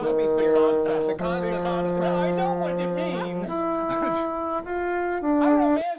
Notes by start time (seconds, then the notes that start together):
0.00 D#3
1.17 F3
3.47 E4
4.65 F4
5.21 D4